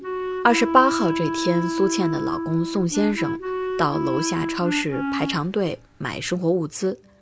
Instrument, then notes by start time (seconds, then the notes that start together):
clarinet
0.00 F#4
0.46 E4
2.89 D4
3.14 E4
3.39 F#4
3.87 E4
4.59 D4
4.87 C#4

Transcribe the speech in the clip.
二十八号这天，苏倩的老公宋先生到楼下超市排长队买生活物资，